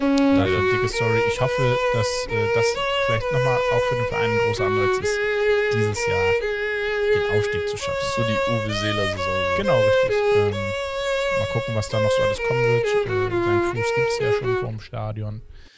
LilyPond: \new Staff \with { instrumentName = "violin" } { \time 4/4 \tempo 4 = 131 cis'4 fis'4 ais'4 b'4~ | b'4 ais'4 cis''4 b'4~ | b'4 ais'4 fis'4 gis'4~ | gis'4 ais'4 gis'2~ |
gis'4 cis''2 dis''4 | cis''4 c''4 gis'4 cis''4~ | cis''2 c''4 ais'4 | gis'8 fis'8 f'4 ais'4 gis'8 fis'8 | }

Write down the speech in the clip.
Dafür Leider. ein dickes Sorry. Ich hoffe, dass äh, das vielleicht nochmal auch für den Verein ein großer Anreiz ist, dieses Jahr den Aufstieg zu schaffen. So die Uwe Seeler-Saison so. Genau, richtig. Ähm, mal gucken, was da noch so alles kommen wird. Äh, sein Fuß gibt es ja schon vorm Stadion